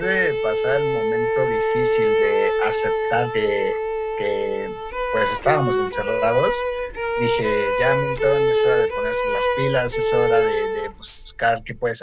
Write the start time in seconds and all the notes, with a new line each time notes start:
0.00 A4
4.92 B4
5.44 F#4
5.91 B4
6.94 A#4
7.42 B4
8.18 A4
8.89 B4
9.92 A4